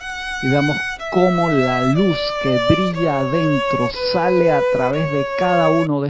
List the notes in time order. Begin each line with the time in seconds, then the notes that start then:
0.00 F#5
0.98 E5
1.94 D5
2.94 C#5
3.94 B4
4.93 C#5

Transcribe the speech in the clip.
Y veamos cómo la luz que brilla adentro sale a través de cada uno de